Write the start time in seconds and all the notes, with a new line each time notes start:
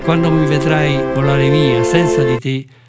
0.00 C3 E4 G4 C5
1.21 A3 F4 A4